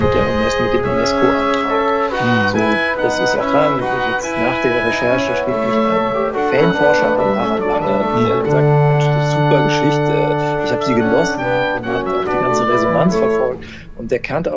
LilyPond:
<<
  \new Staff \with { instrumentName = "oboe" } { \time 4/4 \tempo 4 = 142 dis''2 e''2~ | e''4 fis''4 gis''4 fis''4 | e''4 fis''4 gis''2~ | gis''4 e''2 fis''4~ |
fis''4 e''4 d''8 e''4. | fis''1~ | fis''4. e''8 fis''4 g''4 | fis''8 e''8 d''2 cis''4 | }
  \new Staff \with { instrumentName = "horn" } { \time 4/4 c''2 cis''2~ | cis''4 b'2.~ | b'1 | cis''2. a'4 |
b'4. a'4 b'8 a'4~ | a'1~ | a'2. b'4 | fis'2 b'4 a'4 | }
  \new Staff \with { instrumentName = "trombone" } { \time 4/4 gis'1 | a'4 fis'4 e'4 dis'4 | e'4 fis'4 e'2~ | e'2 a'8 g'8 fis'8 e'8 |
d'4. cis'8 d'4. cis'8 | d'1~ | d'1 | cis'4 d'4 e'2 | }
  \new Staff \with { instrumentName = "double bass" } { \time 4/4 gis2 cis'2~ | cis'4 dis'4 e'4 b4 | cis'4 dis'4 e'4. dis'8 | cis'8 b8 a2 d'8 cis'8 |
b8 a8 g8 a8 fis8 g8 a4 | d1~ | d4 d'4 cis'4 b4 | ais8 fis8 b8 a8 gis8 e8 a4 | }
>>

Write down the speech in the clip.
mit der UNESCO, mit dem UNESCO-Antrag. Mhm. So, das ist auch dran. Ich, jetzt nach der Recherche schrieb mich ein äh, Fanforscher an, Harald Lange, mhm. der dann sagt, Mensch, das ist super Geschichte. Ich habe sie genossen und hat auch die ganze Resonanz verfolgt. Und der kannte